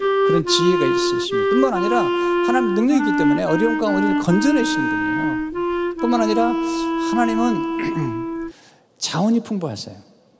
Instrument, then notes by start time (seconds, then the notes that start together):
clarinet
0.00 G4
0.43 F4
1.28 G4
1.72 F4
2.87 C4
2.97 D4
3.43 D#4
3.82 D4
4.25 D#4
5.51 F4
5.95 E4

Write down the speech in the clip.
그런 지혜가 있으십니다. 뿐만 아니라 하나님 능력이기 때문에 어려움 가운데 우리를 건져내시는 분이에요. 뿐만 아니라 하나님은 자원이 풍부하세요.